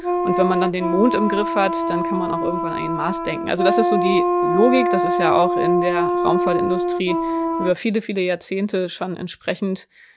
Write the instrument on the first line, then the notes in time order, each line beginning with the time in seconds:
saxophone
0.00 F4
0.75 E4
3.53 F4
7.02 E4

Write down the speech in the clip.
Und wenn man dann den Mond im Griff hat, dann kann man auch irgendwann an den Mars denken. Also das ist so die Logik. Das ist ja auch in der Raumfahrtindustrie über viele, viele Jahrzehnte schon entsprechend